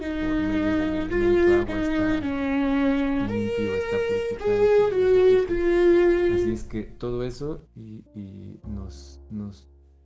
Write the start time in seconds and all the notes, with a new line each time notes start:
0.00 D#4
1.10 F4
1.68 D#4
2.21 C#4
3.28 A#4
4.39 G#4
4.91 F#4
5.48 F4